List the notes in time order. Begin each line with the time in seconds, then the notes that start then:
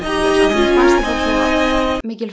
0.00 D#4 D#5 A#5
0.07 G4
0.49 C#4 F4 G#5
0.77 A#4
1.02 C4 D#4 D#5